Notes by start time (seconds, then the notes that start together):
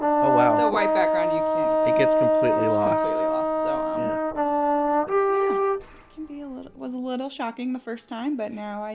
0.00 D4
0.74 D#4
4.35 D4
5.07 G4